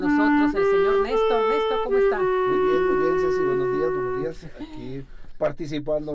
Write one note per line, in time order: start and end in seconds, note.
0.00 0.53 D4
0.53 1.07 G4
1.08 1.88 A4
1.88 2.14 G4
2.14 4.30 F#4